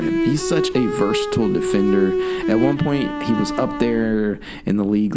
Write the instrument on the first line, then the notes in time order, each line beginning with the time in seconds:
viola
0.00 E4
0.38 F#4
0.74 G#4
1.40 F#4
2.42 E4
2.76 D4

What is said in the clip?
him. He's such a versatile defender. At one point, he was up there in the league